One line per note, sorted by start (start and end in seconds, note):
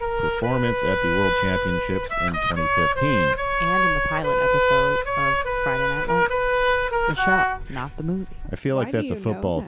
0.00 0.42 A#4
0.42 2.09 B4
2.09 2.30 E5
2.32 2.53 D#5
2.55 2.95 C#5
2.95 3.36 C5
3.36 4.20 C#5
4.23 5.05 B4
5.05 5.45 C#5
5.45 6.07 B4
6.07 6.28 A#4
6.29 6.91 B4
6.91 7.12 A#4
7.16 7.58 F#4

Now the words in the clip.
performance at the World Championships in 2015. And in the pilot episode of Friday Night Lights, the show, not the movie. I feel Why like do that's a you know football that?